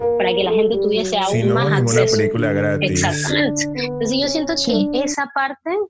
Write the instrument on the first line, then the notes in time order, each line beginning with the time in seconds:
tuba
0.00 A#3
0.47 A3
0.72 G3
0.94 F#3
1.41 G3
1.90 A3
2.34 D3
3.29 D4
3.75 B3
4.24 C#4
4.70 D4